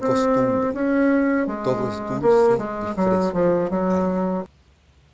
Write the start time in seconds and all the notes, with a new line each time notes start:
0.00 C4
0.73 C#4
1.46 G#3
2.22 A#3
2.57 G#3
2.96 F#3
3.33 F3
3.70 F#3